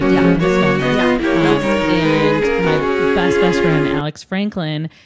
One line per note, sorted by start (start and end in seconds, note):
0.00 0.18 F#3
0.00 0.19 A#3
0.00 0.40 C#4
0.00 0.38 F#4
0.18 0.38 F3
0.18 0.39 G#3
0.39 0.79 F#3
0.39 0.80 A#3
0.39 0.98 F#4
0.39 0.78 C#5
0.78 1.19 B3
0.78 1.21 B3
0.78 1.18 D#5
0.98 1.18 F4
1.19 1.40 A#3
1.19 1.59 E4
1.19 1.41 G4
1.19 2.01 C#5
1.40 1.60 G#3
1.40 1.61 G#4
1.60 1.81 G3
1.60 2.40 D#4
1.60 2.22 A#4
1.81 2.02 D#3
2.01 2.42 G#3
2.01 2.41 B4
2.22 2.62 G#4
2.42 2.63 A#3
2.42 4.01 C#4
2.42 2.80 A#4
2.63 2.82 B3
2.63 3.21 F#4
2.80 4.01 C#4
2.80 4.01 G#4
3.21 4.01 F4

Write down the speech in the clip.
It's Yeah. making us dumber. Yeah, Um, and my best best friend Alex Franklin